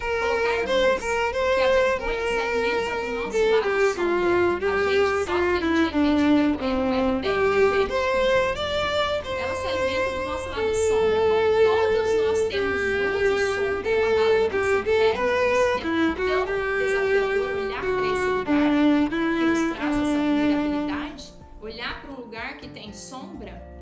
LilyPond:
\new Staff \with { instrumentName = "violin" } { \time 4/4 \tempo 4 = 91 ais'4 c''8 ais'8 c''4 ais'4~ | ais'4 a'8 g'8 f'4 g'4 | f'8 e'8 d'4 c'4 g'4 | c''4 d''4 c''2 |
a'2. g'4~ | g'4 a'4 g'8 a'8 b'4 | e'8 fis'8 g'2 fis'4 | d'4 e'4 d'2 | }